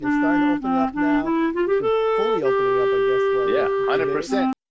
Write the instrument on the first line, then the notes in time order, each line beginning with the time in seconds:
clarinet
0.00 D4
0.59 C4
0.93 D4
1.22 E4
1.53 F4
1.67 G4
1.80 A4
2.41 G4
4.26 C4